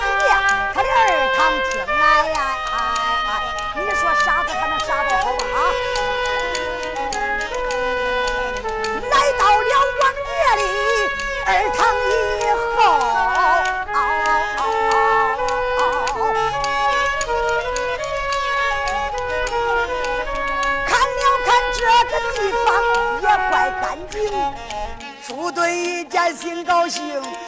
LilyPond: \new Staff \with { instrumentName = "oboe" } { \time 4/4 \tempo 4 = 80 g'4 c''4. d''8 dis''4~ | dis''4 d''4 dis''8 cis''8 b'4~ | b'4. gis'8 b'4. a'8 | b'4. cis''2 b'8~ |
b'8 ais'4 fis'4 gis'4 a'8~ | a'8 b'4 a'8 cis''4 ais'8 b'8 | cis''4. b'8 ais'8 b'8 cis''4 | b'4. ais'16 gis'16 ais'4 fis'4 | }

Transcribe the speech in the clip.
爷他的二堂厅，哎呀哎哎，你说傻子他能傻多好吧啊？来到了王爷的二堂以后，看了看这个地方也怪干净。朱墩一见心高兴，